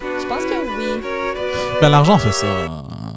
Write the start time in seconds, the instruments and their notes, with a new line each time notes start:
0.00 cello B3, viola D4, violin F#4 B4
0.33 cello C#4, viola E4
0.64 cello D4, viola F#4, violin B4
1.02 cello C#4, violin A#4 C#5
1.34 cello B3, violin B4 D5
2.00 cello A#3, viola G4, violin C#5 E5